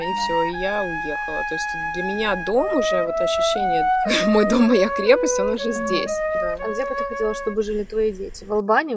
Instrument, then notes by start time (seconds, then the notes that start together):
flute
0.00 A#5
0.52 G#5
2.55 D#5
3.06 E5
3.54 F#5
4.04 D#5
4.57 C#5
5.05 B4
5.58 C#5
6.06 D#5
6.58 C#5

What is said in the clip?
и да. все, и я уехала. То есть для меня дом уже, вот ощущение, мой дом, моя крепость, он уже mm-hmm. здесь. Да. А где бы ты хотела, чтобы жили твои дети? В Албании,